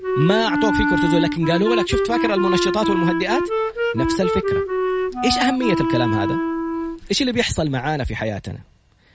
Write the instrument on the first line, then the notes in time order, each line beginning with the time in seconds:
clarinet
0.00 F#4
0.44 D4
1.39 E4
1.62 F4
1.89 G4
2.09 E4
2.33 F4
2.78 E4
3.26 F4
3.47 A4
3.75 A#4
3.95 E4
4.19 A4
4.42 G4
4.65 F#4
5.10 B3
5.58 E4